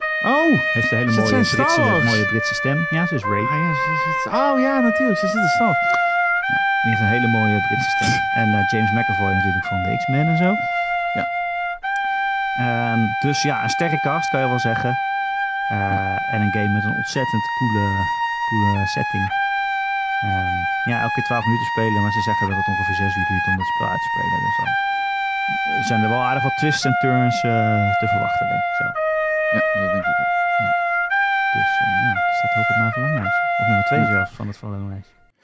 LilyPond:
\new Staff \with { instrumentName = "trumpet" } { \time 4/4 \tempo 4 = 56 dis''4 d''2 c''4 | dis''4 f''4 g''2~ | g''4 f''2 g''4~ | g''1 |
ais''4. gis''8 g''4. gis''8 | ais''4 gis''4 ais''4 g''4~ | g''4 f''2 dis''4 | f''4 g''4 f''8. dis''16 f''4 | }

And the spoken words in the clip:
Oh! Heeft een hele mooie in Britse, mooie Britse stem. Ja, ze is Ray. Ah, ja, ze zit, oh ja, natuurlijk. Ze zit in Star Wars. Die heeft een hele mooie Britse stem. en James McAvoy natuurlijk van de X-Men en zo. Ja. Ehm, dus ja, een sterke cast kan je wel zeggen. Eh, En een game met een ontzettend coole, coole setting. Ehm, ja, elke keer 12 minuten spelen, maar ze zeggen dat het ongeveer 6 uur duurt om dat spel uit te spelen. Dus dan zijn er wel aardig wat twists en turns eh, te verwachten, denk ik zo. Ja, dat denk ik ook. Dus eh, ja, die staat hoog op mijn verlanglijstje. Op nummer 2 Ja. zelfs van het verlanglijstje.